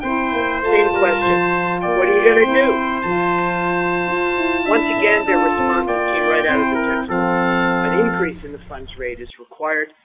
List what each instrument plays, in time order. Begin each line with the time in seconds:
0.00 tuba C4, saxophone E4, trumpet C5, oboe G5
0.32 tuba A#3
0.61 tuba A3, saxophone F4, oboe A5
0.91 tuba G3, trumpet A#4
1.20 tuba F3, trumpet C5
1.80 tuba A#3, trumpet D5, oboe G5
2.40 tuba C4, saxophone E4, trumpet C5
3.01 tuba F3, saxophone F4, oboe A5
4.07 tuba F4
4.37 tuba E4
4.64 tuba D4, saxophone E4, trumpet E5
4.96 tuba C#4
5.25 tuba D4, saxophone F4, trumpet A4
5.57 tuba C4
5.86 tuba A#3, trumpet D5, oboe G5
6.48 tuba C4, saxophone E4, trumpet C5
6.74 trumpet A#4
7.06 tuba F3, saxophone C4, trumpet A4, oboe F5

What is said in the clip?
Same question. What are you going to do? Once again, their responses came right out of the textbook. An increase in the funds rate is required